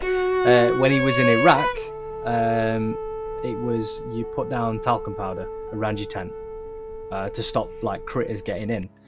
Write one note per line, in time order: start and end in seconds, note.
0.02 0.88 F#4
0.88 1.54 C#5
1.55 1.76 B4
1.76 8.82 A4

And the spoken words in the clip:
uh, when he was in Iraq, um, it was you put down talcum powder around your tent uh, to stop like critters getting in.